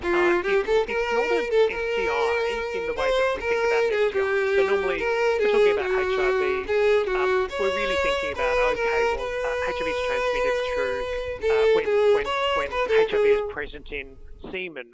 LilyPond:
\new Staff \with { instrumentName = "violin" } { \time 4/4 \tempo 4 = 142 f'4 g'8 a'8 ais'4. a'8 | ais'2. c''4 | ais'4~ ais'16 gis'8 g'2 ais'16~ | ais'8. gis'4 fis'2 gis'16~ |
gis'8. fis'4 cis''2 b'16~ | b'8. ais'4 b'2~ b'16~ | b'2. a'4 | gis'4 cis''4 b'8 a'8 gis'4 | }